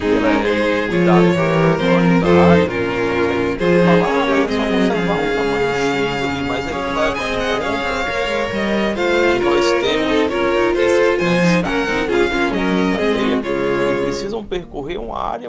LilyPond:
<<
  \new Staff \with { instrumentName = "violin" } { \time 4/4 \tempo 4 = 134 gis'8 ais'8 c''4 cis''2 | c''8 ais'8 c''4 ais'2 | c''4 cis''4 dis''4 f''4~ | f''2.~ f''8 fis''8 |
gis''8 fis''8 f''2 dis''4 | f''4 cis''4 dis''4 cis''4 | c''4 gis''4 fis''4 f''4 | dis''2 cis''2 | }
  \new Staff \with { instrumentName = "violin" } { \time 4/4 dis'4 gis'4. a'8 ais'4~ | ais'4 a'4 f'2 | gis'4. g'8 gis'2~ | gis'2. cis''4 |
dis''4 cis''2. | c''4 ais'4. a'8 ais'4 | a'4 c''4 ais'4 gis'8 f'8 | ais'4 gis'8 fis'8 f'2 | }
  \new Staff \with { instrumentName = "viola" } { \time 4/4 c'8 cis'8 dis'4 f'4 g'4 | c'4 f'8 dis'8 cis'2 | f'8 dis'8 cis'4 c'4 cis'4~ | cis'2. gis'4~ |
gis'2 ais'2 | f'2 dis'4 f'4~ | f'4. dis'8 cis'8 dis'8 f'8 cis'8~ | cis'4 c'4 gis2 | }
  \new Staff \with { instrumentName = "cello" } { \time 4/4 gis2 f4 e4 | f4 f,4 ais,2 | f4 ais4 gis8 fis8 f8 dis8 | cis2. cis'4 |
c'4 cis'8 c'8 ais8 gis8 g4 | a4 ais4 c'4 cis'8 dis'8 | f'4 f4 ais8 c'8 cis'8 ais8 | fis4 gis4 cis2 | }
>>